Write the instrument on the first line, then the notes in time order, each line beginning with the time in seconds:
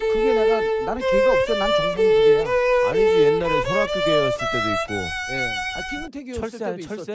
violin
0.00 A4
1.00 C5
1.47 D5
1.96 A4
2.45 B4
2.92 A4
3.44 B4
3.64 C#5
3.87 D5
4.38 E5
4.87 F#5